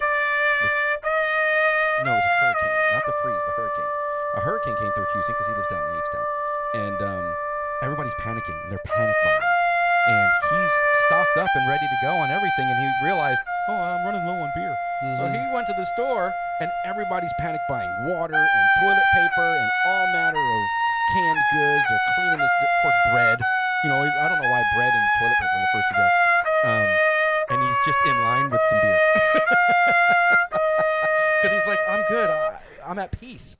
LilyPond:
\new Staff \with { instrumentName = "trumpet" } { \time 4/4 \tempo 4 = 59 d''4 dis''4 f''8 dis''8 d''4~ | d''1~ | d''8. dis''8 f''4 d''4 g''8.~ | g''4~ g''16 f''2~ f''8.~ |
f''2 g''4 fis''4 | ais''4 gis''8 fis''8 f''4 fis''4 | gis''4 fis''8 f''8 dis''4 cis''4 | dis''4 f''4 dis''2 | }